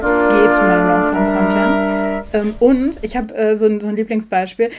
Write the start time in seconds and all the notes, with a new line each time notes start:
0.00 A#3 D4 F4 D5
0.54 A3
1.12 G3 A#4 E5